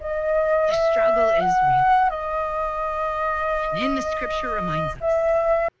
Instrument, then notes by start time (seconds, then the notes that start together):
flute
0.00 D#5
0.70 E5
1.40 F#5
2.09 D#5
5.00 E5